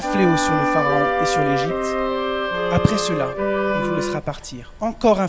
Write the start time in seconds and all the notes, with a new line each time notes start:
0.00 B3 D4 D5 G5
0.85 G4 F5
1.66 C4 C5 D#5
2.09 D5
2.50 F3 G#4
3.34 G3 G4 B4
3.78 F4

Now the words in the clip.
fléau sur le Pharaon et sur l'Égypte. Après cela, il vous laissera partir. Encore un